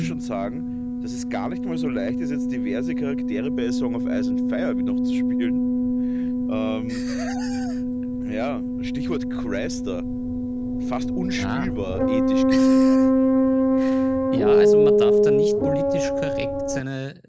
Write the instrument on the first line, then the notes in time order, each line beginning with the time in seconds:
tuba
0.00 B3
11.98 C4
14.38 G#3
15.61 C#4